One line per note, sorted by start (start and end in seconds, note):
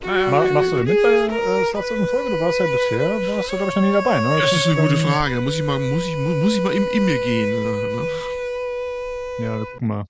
0.03 0.85 F#4
0.85 1.29 G#4
1.30 1.74 A#4
1.75 3.48 B4
3.48 5.22 C#5
5.25 9.78 B4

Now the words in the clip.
Ah, ja, Ma okay, machst du okay. denn mit bei der äh, Star Citizen Folge? Du warst ja bisher, warst du, glaube ich, noch nie dabei, ne? Das ist eine gute Frage. Muss ich mal, muss ich, mu- muss ich mal in, in mir gehen. äh, Ne? Ja, wir gucken mal.